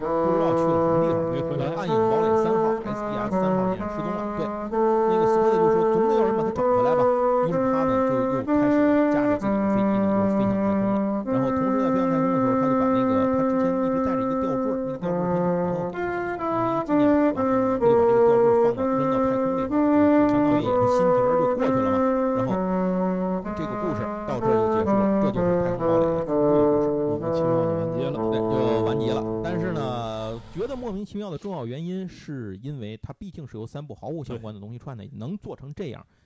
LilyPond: \new Staff \with { instrumentName = "bassoon" } { \time 4/4 \tempo 4 = 64 e2 a4 gis8 fis8 | gis4 a2 b4 | c'4 d'4 g2 | c'1 |
f4 f'8 e'8 d'8 c'8 ais4 | c'4 d'4 b4 c'4 | fis4 gis4 a8 g8 f8 e8 | d4 e4 a,2 | }